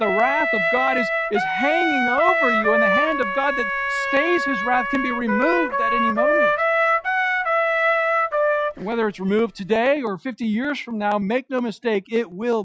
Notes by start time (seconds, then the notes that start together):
0.00 E5
1.34 F#5
2.19 E5
2.63 D5
3.06 C#5
5.26 B4
5.71 C#5
6.16 D5
6.57 E5
7.04 F#5
7.45 E5
8.31 D5